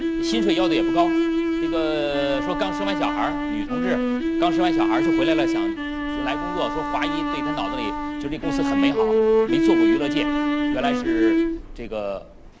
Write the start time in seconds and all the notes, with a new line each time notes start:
0.00 E4
2.12 D4
3.68 B3
4.20 E4
5.76 D4
8.42 C#4
8.94 A3
9.48 E4
10.00 D4
10.80 B3
11.05 E4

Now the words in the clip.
薪水要的也不高。这个说刚生完小孩女同志刚生完小孩就回来了，想来工作。说华谊对她脑子里就这公司很美好，没做过娱乐界，原来是这个